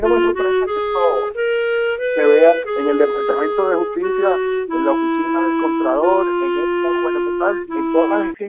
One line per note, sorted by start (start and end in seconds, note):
0.02 0.33 F4
0.33 0.66 F#4
0.66 1.32 G#4
1.34 1.98 A#4
1.98 2.65 B4
2.65 3.98 G#4
4.00 4.67 F#4
4.67 5.99 E4
5.99 7.66 F4
7.67 8.33 E4